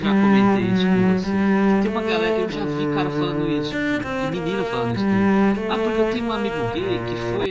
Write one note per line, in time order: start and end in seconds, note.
0.01 0.60 G3
0.60 1.22 F#3
1.23 1.85 G3
1.86 2.48 A3
2.51 3.71 D3
3.71 4.02 D4
4.03 4.32 C4
4.32 4.94 A#3
4.95 5.55 G3
5.55 6.16 A3
6.16 6.78 A#3
6.78 7.40 A#2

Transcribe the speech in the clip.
já comentei isso com você. Que tem uma galera. Eu já vi cara falando isso. E menina falando isso também. Ah, porque eu tenho um amigo gay que foi